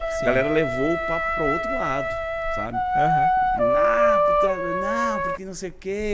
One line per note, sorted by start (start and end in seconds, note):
0.00 2.68 E5
2.70 3.58 F#5
3.58 4.47 D5
4.47 5.37 C#5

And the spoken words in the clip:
Sim. A galera levou o papo para outro lado, sabe? Aham. Ah, puta, não, porque não sei o quê.